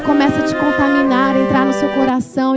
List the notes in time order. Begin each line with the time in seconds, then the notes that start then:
0.00 C4 D#4 G4 D#5
0.51 F4 C5
1.04 G3 G4 D5
1.59 B4